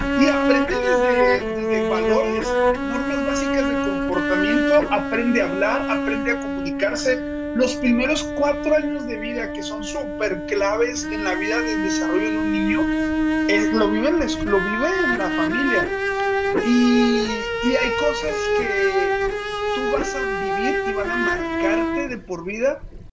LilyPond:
\new Staff \with { instrumentName = "cello" } { \time 4/4 \tempo 4 = 87 cis'4 b4 a4. b8 | cis'2 d'4 cis'4~ | cis'2 d'2~ | d'1 |
dis'1~ | dis'4 f'4 dis'8 f'8 g'4 | gis'4 ais'4. gis'8 g'4 | gis'4 g'4. f'8 e'4 | }